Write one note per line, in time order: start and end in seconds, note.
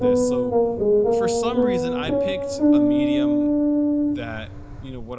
0.00 0.51 B3
0.51 0.77 A#3
0.79 1.04 G#3
1.04 1.54 A#3
1.54 2.05 B3
2.08 2.59 C#4
2.59 4.13 D4